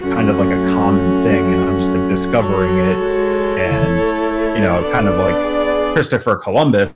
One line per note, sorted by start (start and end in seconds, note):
0.00 2.41 F#2
0.00 2.40 A3
0.00 2.40 C#4
0.00 2.40 F#4
2.40 2.98 F#3
2.40 3.60 F#4
2.40 5.40 A4
2.40 4.80 C#5
2.98 3.58 G#3
3.61 4.81 A3
3.61 4.81 E4
4.80 6.01 B3
4.80 6.01 D4
4.80 6.00 D5
5.42 6.01 G#4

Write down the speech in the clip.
kind of like a common thing, and I'm just like discovering it, and you know, kind of like Christopher Columbus.